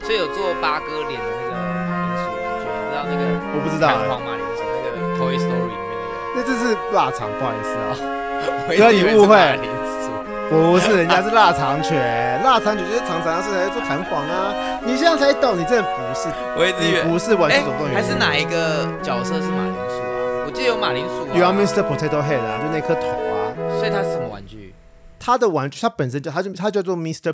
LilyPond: <<
  \new Staff \with { instrumentName = "flute" } { \time 4/4 \tempo 4 = 79 cis''2 dis''4 f''4~ | f''8 dis''4 cis''8 c''4. cis''8~ | cis''4. dis''4 f''4 dis''8~ | dis''2~ dis''8 f''4 g''8~ |
g''8 gis''2~ gis''8 fis''8 e''8~ | e''8 fis''8 e''8 dis''4 e''4 dis''8 | cis''2 dis''4 b'4 | e''4 fis''2 e''4 | }
  \new Staff \with { instrumentName = "violin" } { \time 4/4 gis'4 ais'4 c''2 | a'8 ais'8 c''8 ais'4 a'4 ais'8~ | ais'4. gis'2~ gis'8~ | gis'4. c''4 cis''4.~ |
cis''8 dis''4 cis''4 dis''4 cis''8~ | cis''4. b'2~ b'8~ | b'4 ais'4 b'4 fis'4 | b'4 cis''4 b'8 a'8 gis'4 | }
  \new Staff \with { instrumentName = "trombone" } { \time 4/4 f'4. fis'4 f'4 dis'8 | cis'4 c'8 cis'8 dis'8 f'4.~ | f'8 fis'4 dis'4 cis'4 c'8 | cis'8 dis'4 gis'2 ais'8~ |
ais'8 gis'8 fis'8 e'4 dis'4 gis'8~ | gis'8 fis'2 e'8 fis'8 gis'8~ | gis'4 fis'2 dis'4 | e'2 dis'4 b4 | }
  \new Staff \with { instrumentName = "cello" } { \time 4/4 cis'8 c'8 ais4 f4 a4 | f8 g8 a8 ais4 f4 ais8~ | ais4. c'4 cis'4 gis8 | ais8 c'4 gis4 cis'4. |
ais8 c'4 cis'4 c'4 cis'8 | b8 ais4 b8 ais8 gis4 fis8 | e4 fis4 b,2 | gis4 a4 b4 e4 | }
>>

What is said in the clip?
所以有做八哥脸的那个马铃薯玩具啊？你知道那个？我不知道。弹簧马铃薯那个 Toy Story 里面那个？那这是腊肠，不好意思啊。哥，你误会，不是人家是腊肠犬，腊肠犬就是常常是来做弹簧啊。你现在才懂，你真的不是， 我一直以为不是玩具总动员，还是哪一个角色是马铃薯啊？我记得有马铃薯啊，有 Mr. Potato Head 啊，就那颗头啊。所以它是什么玩具？它的玩具，他本身就他就他叫做 Mr.